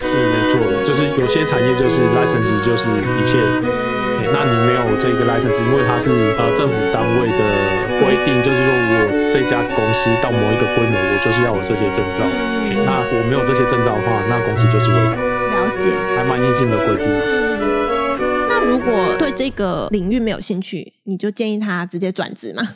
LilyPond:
<<
  \new Staff \with { instrumentName = "oboe" } { \time 4/4 \tempo 4 = 99 b'4 cis''4 dis''4 cis''4~ | cis''4 b'4 dis''4 e''4 | dis''4 cis''4 e''4 fis''8 gis''8 | a''4 gis''2 fis''4 |
a''4 gis''2 fis''4~ | fis''2 d''4 cis''4 | e''4 d''4 cis''4 d''8 e''8 | fis''4 e''4 d''4 cis''4 | }
  \new Staff \with { instrumentName = "violin" } { \time 4/4 fis'2 b'4 gis'4 | fis'2 b'4 cis''4 | gis'2 cis''8 b'8 a'8 b'8 | cis''4 d''4 cis''4 a'8 b'8 |
cis''4 d''4 cis''4 ais'4~ | ais'4 cis''4 b'4 ais'4 | cis''4 b'4 ais'4 b'4 | a'4 b'8 cis''8 fis'8 gis'8 ais'4 | }
  \new Staff \with { instrumentName = "cello" } { \time 4/4 dis'4 cis'4 b2 | ais4 dis'4 fis'2~ | fis'4 e'8 dis'8 cis'2 | fis'2 f'4 fis'4~ |
fis'2 f'4 cis'4~ | cis'4 fis'2.~ | fis'8 e'8 fis'2~ fis'8 e'8 | d'4. cis'8 d'8 e'8 fis'4 | }
  \new Staff \with { instrumentName = "tuba" } { \time 4/4 b4 ais4 gis8 fis8 e4 | fis4 b,4 b4 ais4 | c'4 cis'8 b8 a8 gis8 fis8 f8 | fis4 b4 cis'4 d'4 |
cis'4 b4 cis'4 fis4~ | fis4 ais4 b4 fis4 | ais,4 b4 fis4 b8 cis'8 | d'4 gis8 ais8 b4 fis4 | }
>>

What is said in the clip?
是没错，嗯、就是有些产业就是 license 就是一切。嗯嗯嗯。那你没有这个 license。因为它是呃政府单位的规定，就是说我这家公司到某一个规模，我就是要有这些证照。嗯，那我没有这些证照的话，那公司就是违法。了解，还蛮硬性的规定哦。嗯，那如果对这个领域没有兴趣，你就建议他直接转职吗？